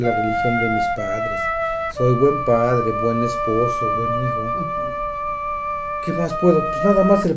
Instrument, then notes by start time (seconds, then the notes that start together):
flute
0.03 F5
0.97 E5
1.95 D5
6.28 D#5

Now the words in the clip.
la religión de mis padres. Soy buen padre, buen esposo, buen hijo. ¿Qué más puedo? Pues nada más el